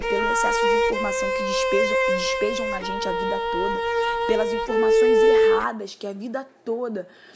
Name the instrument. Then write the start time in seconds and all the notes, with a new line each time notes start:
violin
0.01 A#4
0.92 C5
2.81 A#4
4.67 A4